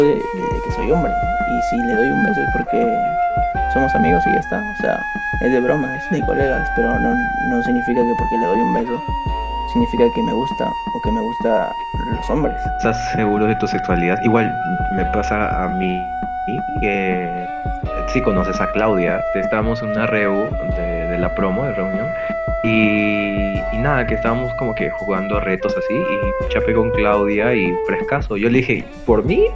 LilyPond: \new Staff \with { instrumentName = "flute" } { \time 4/4 \tempo 4 = 68 ais'4 f''4 g''4 f''4 | g''4 gis''2 g''4~ | g''4 a''4 ais''2~ | ais''2 fis''2~ |
fis''1~ | fis''16 dis''4 e''4 dis''4 e''8.~ | e''1~ | e''4 c''4 b'4 a'4 | }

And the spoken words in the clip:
de, que soy hombre. Y si le doy un beso es porque somos amigos y ya está. O sea, es de bromas, de colegas. Pero no, no significa que porque le doy un beso significa que me gusta o que me gusta los hombres. ¿Estás seguro de tu sexualidad? Igual me pasa a mí que si conoces a Claudia, estábamos en una reu de, la promo, de reunión, y, nada, que estábamos como que jugando retos así, y chapé con Claudia y frescaso. Yo le dije, por mí,